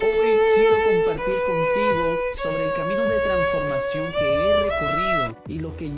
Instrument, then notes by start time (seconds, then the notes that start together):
violin
0.00 A4
1.17 B4
2.37 C#5
4.13 D5
4.70 E5